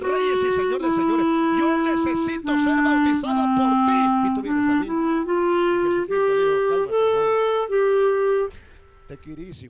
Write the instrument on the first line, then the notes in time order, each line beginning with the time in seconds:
clarinet
0.00 F#4
0.79 E4
2.41 D4
3.22 C4
4.44 D4
4.85 E4
5.25 F4
6.07 G4
6.88 A4
7.68 G4